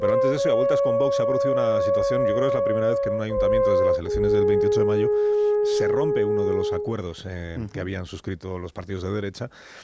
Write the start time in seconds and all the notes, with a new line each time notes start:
0.00 C5
0.35 C#5
3.28 C5
4.03 G#4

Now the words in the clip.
Pero antes de eso, y a vueltas con Vox, se ha producido una situación, yo creo que es la primera vez que en un ayuntamiento desde las elecciones del 28 de mayo se rompe uno de los acuerdos eh, que habían suscrito los partidos de derecha